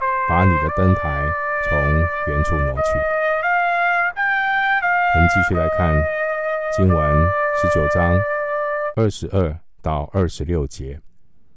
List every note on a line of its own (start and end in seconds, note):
0.00 0.67 C5
0.67 2.74 D5
2.76 3.42 D#5
3.42 4.11 F5
4.15 4.82 G5
4.82 5.50 F5
5.53 6.88 D#5
6.88 8.94 D5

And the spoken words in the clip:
把你的灯台从原处挪去。我们继续来看经文十九章二十二到二十六节。